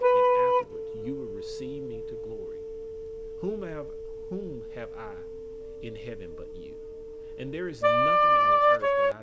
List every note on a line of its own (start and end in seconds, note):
0.00 0.64 B4
0.64 7.81 A4
7.81 8.79 D5
8.79 9.12 C#5